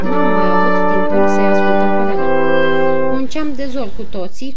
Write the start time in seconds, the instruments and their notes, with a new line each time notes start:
0.00 bassoon F#3, horn D4, saxophone A4, oboe D5
1.09 bassoon G3, saxophone G4, oboe B4
2.15 bassoon E3, horn C4, oboe C5